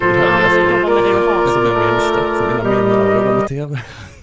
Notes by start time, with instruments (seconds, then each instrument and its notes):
0.00 bassoon F3, clarinet F4, oboe A4, flute C5
0.85 bassoon A#3, oboe A#4, flute D5
1.73 bassoon A3
2.61 bassoon G3, clarinet G4, flute D#5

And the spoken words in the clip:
Jag gräver jag Använder- står. jobbar med det du har. Som jag minns det. Som mina minnen av att jobba med tv.